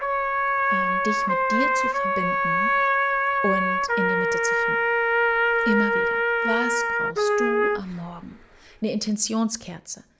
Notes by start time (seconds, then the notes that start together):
0.00 C#5
1.28 C5
1.93 C#5
3.88 A#4
7.16 G#4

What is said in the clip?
ähm, dich mit dir zu verbinden und in die Mitte zu finden. Immer wieder. Was brauchst du am Morgen? Eine Intentionskerze,